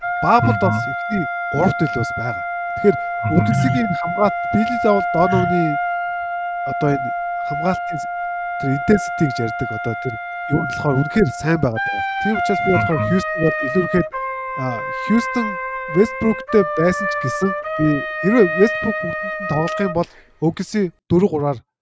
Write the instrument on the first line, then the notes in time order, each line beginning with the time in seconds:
trumpet
0.00 F5
11.75 G5
12.34 F5
12.91 D#5
14.12 C5
16.47 D5
17.63 D#5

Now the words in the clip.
Баблд бас эхний 3 тэл бас байгаа. Тэгэхээр OKC-ийн хамгаалт Билли заавал Доновны одоо энэ хамгаалтын тэр intensity гэж ярьдаг одоо тэр юу болохоор үнэхээр сайн байгаад байгаа. Тийм учраас би болохоор Хьюстон бол илүүрхэд Хьюстон Вестбруктэй байсан ч гэсэн би хэрвээ Вестбрук бүгдэнд нь тоглох юм бол OKC 4-3-аар